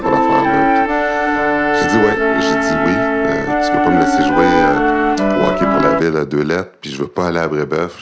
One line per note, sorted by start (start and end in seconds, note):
0.00 0.43 C4
0.00 0.87 E4
0.00 4.26 A4
0.00 0.44 A5
0.44 0.86 C#4
0.44 0.87 G5
0.86 1.28 D4
0.86 2.15 D4
0.86 2.16 F#5
1.33 2.15 D3
2.15 3.43 A3
2.15 3.43 C#4
2.15 3.45 E5
3.44 5.58 D4
3.44 3.87 D4
3.44 4.30 F#5
3.87 4.30 C#4
4.26 4.69 B4
4.26 4.73 G5
4.33 4.73 B3
4.72 5.15 A3
4.72 5.15 F#4
4.72 5.16 F#5
5.16 5.38 G3
5.16 5.57 B4
5.16 6.01 E5
5.38 5.59 F#3
5.57 5.79 G3
5.57 6.01 C#4
5.57 6.00 E4
5.79 6.01 E3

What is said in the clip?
pas d'affaire là. Puis j'ai dit ouais, j'ai dit oui. Tu veux pas me laisser jouer au hockey pour la ville à deux lettres, puis je veux pas aller à Brébeuf,